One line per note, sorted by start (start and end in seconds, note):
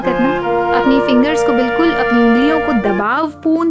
0.00 0.43 F3
0.00 1.26 F4
0.00 0.41 C5
0.00 0.42 G#5
0.41 3.02 A#3
0.41 1.24 A#4
0.41 0.83 F5
0.83 1.25 D5
1.26 2.82 A#4
1.26 3.02 D5
1.26 2.82 F5
2.82 3.02 F4
2.82 2.92 G5
2.92 3.02 G#5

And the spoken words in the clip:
करना। अपनी फिंगर्स को बिल्कुल अपनी उंगलियों को दबावपूर्ण